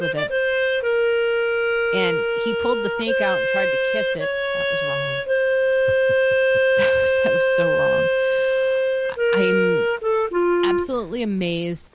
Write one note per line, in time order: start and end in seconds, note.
0.00 0.14 C5
0.15 0.29 D5
0.29 0.82 C5
0.82 3.04 A#4
3.06 4.17 C5
4.18 5.26 C#5
5.26 9.15 C5
9.16 9.99 A#4
10.01 10.29 A4
10.31 10.86 F4